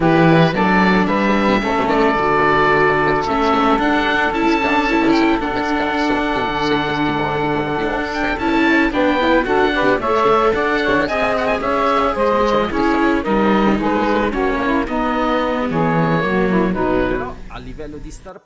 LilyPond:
<<
  \new Staff \with { instrumentName = "oboe" } { \time 4/4 \tempo 4 = 111 b'4 d''4 e''4. d''8~ | d''2 e''4 fis''4 | a''4. g''8 fis''2~ | fis''2. g''8 a''8~ |
a''8 g''4 fis''4 e''4 fis''8~ | fis''8 gis''8 fis''16 gis''16 e''4 dis''4 cis''8~ | cis''8 dis''4 b'4 cis''4 dis''8~ | dis''4 cis''2 b'4 | }
  \new Staff \with { instrumentName = "saxophone" } { \time 4/4 g'4 a'4 b'4 a'4~ | a'1~ | a'1~ | a'1~ |
a'8 b'4 a'8 b'8 cis''4 d''8 | cis''8 dis''4 cis''4 c''4 gis'8~ | gis'8 ais'4 gis'4 fis'8 e'8 dis'8~ | dis'4 gis'4 fis'8 e'8 dis'4 | }
  \new Staff \with { instrumentName = "viola" } { \time 4/4 e'4 d'2 cis'4 | fis'2 cis'4 d'4 | e'8 d'8 e'4 d'2~ | d'2.~ d'8 e'8~ |
e'8 d'8 e'8 fis'8 g'8 a'4.~ | a'8 gis'2. e'8~ | e'8 dis'2 cis'4 b8~ | b2 ais4 fis4 | }
  \new Staff \with { instrumentName = "cello" } { \time 4/4 e4 fis4 g4 a4 | d2 a4 d'4 | cis'2 d'2 | d2~ d8 d'4 cis'8~ |
cis'8 b4 d'4 a4 d'8~ | d'8 c'4 cis'4 gis4 cis'8~ | cis'8 g4 gis4 ais4 b8~ | b4 e4 fis4 b,4 | }
>>